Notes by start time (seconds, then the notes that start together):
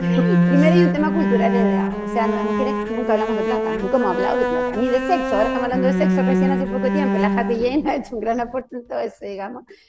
0.00 F3
0.97 G3
1.91 G#3
2.86 A3
3.80 B3
4.74 C4
5.72 F#3
6.65 G3